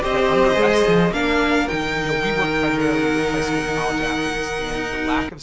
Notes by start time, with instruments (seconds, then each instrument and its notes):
0.00 cello C4, viola G4, violin C5 D#5
0.55 cello G#3, viola G#4
0.87 cello F3
1.10 cello A#3, viola D4, violin A#4 F5
1.68 cello D#3, viola D#4, violin G5
2.78 violin F#5
4.74 cello D#4